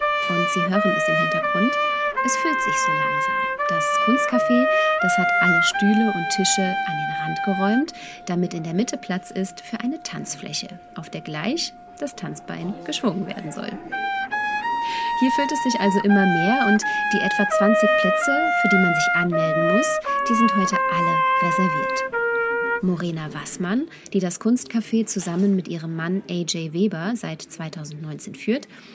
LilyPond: \new Staff \with { instrumentName = "trumpet" } { \time 4/4 \tempo 4 = 84 d''4 dis''4 d''4 c''4~ | c''4 d''4 dis''4 f''4 | g''2. f''4~ | f''1~ |
f''2.~ f''8 g''8 | gis''8 ais''2 g''4 gis''8~ | gis''8 dis''4 f''4. dis''4 | cis''4 c''2 ais'4 | }